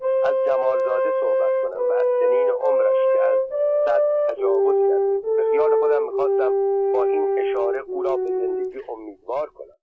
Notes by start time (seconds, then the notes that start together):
0.00 C5
1.75 B4
2.61 C5
3.50 D5
4.37 G4
5.23 A4
6.10 G4
7.87 F#4